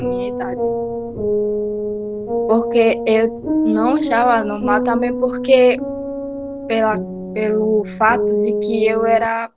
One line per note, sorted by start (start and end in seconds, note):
0.00 0.56 B3
0.56 1.14 A#3
1.16 2.27 G#3
2.27 3.42 A#3
3.45 4.03 D#4
4.03 4.60 C#4
4.62 5.76 B3
5.76 6.91 C#4
6.91 8.06 F#3
8.08 9.23 G#3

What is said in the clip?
minha idade. Porque eu não achava normal também porque pela, pelo fato de que eu era